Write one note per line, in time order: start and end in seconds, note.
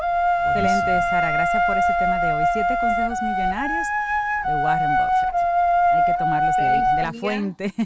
0.00 3.08 F5
3.08 3.53 F#5
3.55 4.42 G#5
4.42 5.31 F#5
5.31 6.16 F5
6.16 7.04 F#5